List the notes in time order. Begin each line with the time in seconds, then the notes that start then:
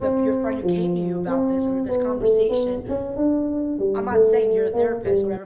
0.00 C4
0.63 F3
1.26 C4
1.88 B3
2.21 A3
2.49 B3
2.88 C#4
3.16 D4
3.78 G3
4.11 A3
4.73 A#3
5.05 G3